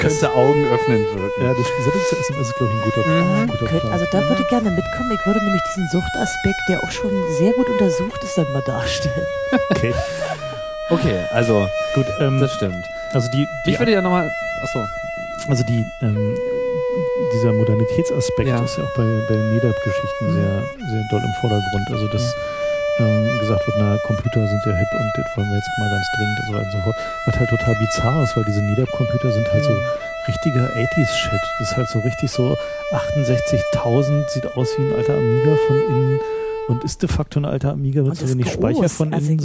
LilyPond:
\new Staff \with { instrumentName = "violin" } { \time 4/4 \tempo 4 = 52 a'4 b'4 cis''4 d''4 | e''4 fis''4 b'4 cis''4~ | cis''4 dis''2 e''4~ | e''2 b'2 |
cis''2 fis''4 d''4~ | d''4 e''4 fis''4 e''4~ | e''4 d''4 e''2 | d''2 a'2 | }